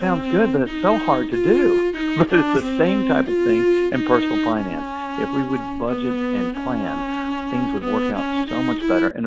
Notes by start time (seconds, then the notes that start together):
0.00 C4
0.66 D#4
1.31 F4
1.93 D#4
2.30 D4
2.60 C4
3.26 F4
3.92 D#4
4.55 C#4
5.88 B3
6.54 C#4
7.81 B3
8.14 C#4
8.47 D#4
8.81 E4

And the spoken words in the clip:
sounds good, but it's so hard to do. but it's the same type of thing in personal finance. If we would budget and plan, things would work out so much better. And